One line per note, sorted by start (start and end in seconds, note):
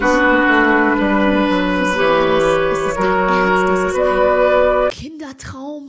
0.00 0.47 B3
0.00 1.95 D4
0.00 0.96 F#4
0.00 1.95 B4
0.47 0.96 A3
0.98 1.49 G3
0.98 2.94 B4
1.49 1.98 F#3
1.95 2.96 E3
1.95 2.93 G4
1.95 3.93 C#5
2.96 3.93 F#3
2.96 4.90 F#4
2.96 3.93 A#4
3.93 4.90 B3
3.93 4.90 B4
3.93 4.90 D5